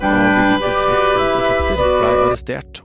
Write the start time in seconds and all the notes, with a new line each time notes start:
0.00 G3 D4 B4 G5
0.59 G4 D5
0.87 F#4
1.14 E4 E5
1.75 B3 F#4 D5